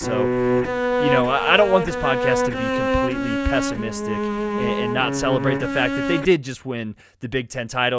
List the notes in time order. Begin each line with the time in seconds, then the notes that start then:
0.02 B2
0.65 B3
1.25 A#3
1.88 B3
2.53 C4
3.11 C#4
3.75 G#3
4.99 C#3
5.61 C#4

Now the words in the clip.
So you know, I don't want this podcast to be completely pessimistic and, and, not celebrate the fact that they did just win the Big Ten title.